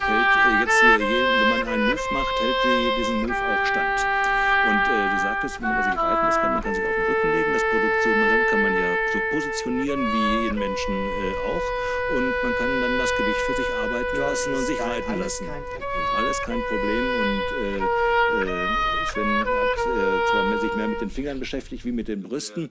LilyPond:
\new Staff \with { instrumentName = "oboe" } { \time 4/4 \tempo 4 = 91 g'4 a'8 c''4 b'8 c''4~ | c''4 g'2.~ | g'8 fis'8 e'4 a'2~ | a'2. cis''4 |
b'1~ | b'1 | cis''4 b'2 ais'4 | dis''4 cis''8 b'8 ais'2 | }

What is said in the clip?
hält äh, jetzt hier, jeden, wenn man einen Move macht, hält die, diesen Move auch stand. Und äh, du sagtest, wenn man das sich reiten lassen kann, man kann sich auf den Rücken legen. Das Produkt so man kann man ja so positionieren wie jeden Menschen äh, auch. Und man kann dann das Gewicht für sich arbeiten Dog lassen und sich reiten alles lassen. Alles kein Problem. Alles kein Problem. Und äh, äh, Sven hat äh, zwar sich mehr mit den Fingern beschäftigt wie mit den Brüsten.